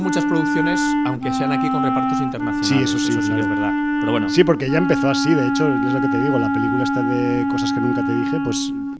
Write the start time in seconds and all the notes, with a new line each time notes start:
0.00 D4
1.19 C4
2.36 D4
4.64 C#4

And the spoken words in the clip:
muchas producciones, aunque sean aquí con repartos internacionales. Sí, eso sí, claro. es verdad. Pero bueno, Sí, porque ella empezó así, de hecho, es lo que te digo, la película esta de Cosas que nunca te dije, pues